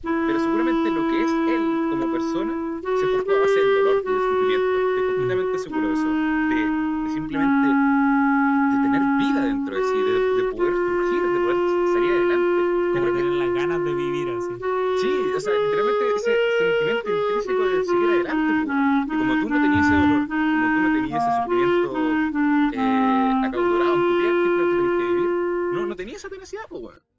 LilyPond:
\new Staff \with { instrumentName = "clarinet" } { \time 4/4 \tempo 4 = 74 e'2.~ e'8 fis'8 | g'4 fis'2 dis'4~ | dis'4 cis'2. | fis'4 f'2.~ |
f'2 fis'4 gis'4 | ais'4 gis'8 fis'8 f'8 dis'8 cis'8 dis'8 | d'4 dis'4 ais8 f'8 dis'8 d'8 | c'4 f'2. | }